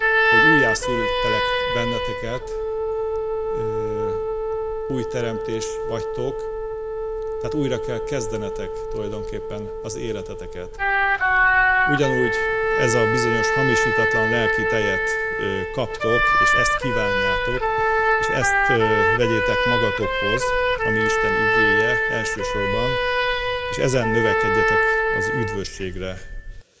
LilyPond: \new Staff \with { instrumentName = "oboe" } { \time 4/4 \tempo 4 = 75 a'4 b'2 a'4~ | a'1~ | a'1~ | a'4. g'8 fis'4 a'4~ |
a'1 | d''4 b'4 a'4 g'8 a'8 | b'4 c''8 b'8 a'2 | b'2 a'2 | }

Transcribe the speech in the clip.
hogy újjászültelek benneteket, új teremtés vagytok, tehát újra kell kezdenetek tulajdonképpen az életeteket. Ugyanúgy ez a bizonyos hamisítatlan lelki tejet kaptok, és ezt kívánjátok, és ezt vegyétek magatokhoz, ami Isten igéje elsősorban, és ezen növekedjetek az üdvösségre,